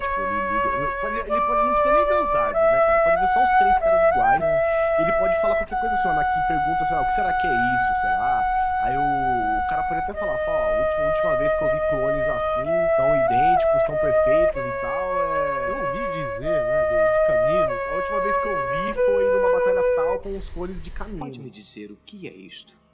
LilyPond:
\new Staff \with { instrumentName = "flute" } { \time 4/4 \tempo 4 = 95 cis''2 d''2 | e''4 fis''4 e''8 fis''16 g''16 e''4~ | e''4 fis''2.~ | fis''1 |
dis''1 | e''4 fis''8 e''8 dis''4 cis''4~ | cis''2 dis''2 | cis''2 b'2 | }